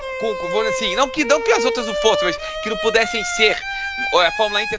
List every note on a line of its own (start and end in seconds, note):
0.00 1.19 C5
1.20 1.78 A#4
1.78 2.37 D5
2.38 2.98 D#5
2.99 3.58 F5
3.60 4.16 G5
4.16 4.76 G#5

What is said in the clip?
com, com assim, não que não que as outras não fossem, mas que não pudessem ser. A Fórmula Inter